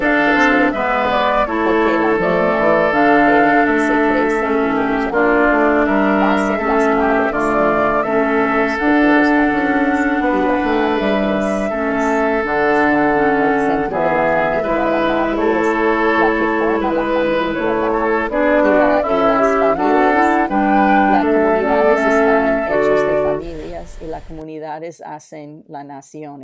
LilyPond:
<<
  \new Staff \with { instrumentName = "flute" } { \time 4/4 \tempo 4 = 82 f''4 e''8 d''8 cis''4 d''4 | f''4 e''2 d''4 | e''2 d''4 e''4 | fis''2. e''4~ |
e''4 fis''2 e''4~ | e''4 cis''2 b'4 | cis''4 d''4 e''4 fis''4 | g''4 e''8 d''8 e''4 d''4 | }
  \new Staff \with { instrumentName = "oboe" } { \time 4/4 a'4 b'4 a'2~ | a'2~ a'8 g'8 f'4 | ais'4 a'8 g'8 f'4 a'4~ | a'2 b'2 |
a'2. gis'4 | b'4 a'2 b'4~ | b'8 a'8 gis'8 fis'8 e'4 a'4 | b'4 a'2. | }
  \new Staff \with { instrumentName = "clarinet" } { \time 4/4 d'4 b4 e'4 a4 | d'2 cis'4 d'4~ | d'4 cis'4 a4 cis'4 | d'1 |
cis'4 d'4 cis'4 b4 | e'1~ | e'4 d'4 a'8 g'8 fis'8 e'8 | d'4. cis'16 b16 cis'4 fis'4 | }
  \new Staff \with { instrumentName = "bassoon" } { \time 4/4 d'8 c'8 gis4 a4 f8 e8 | d4 a2 ais8 a8 | g4 a4 d4 a4 | d'4 cis'4 b8 a8 g4 |
a4 d2 e4 | gis4 a2 gis4 | a4 b4 cis'4 d'4 | g4 a2 d4 | }
>>